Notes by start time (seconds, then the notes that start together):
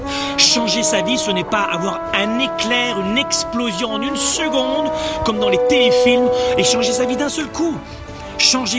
0.00 C#4
0.48 D#4
1.50 E4
3.87 C#4
4.36 D#4
5.32 B3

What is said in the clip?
Changer sa vie, ce n'est pas avoir un éclair, une explosion en une seconde, comme dans les téléfilms, et changer sa vie d'un seul coup. Changer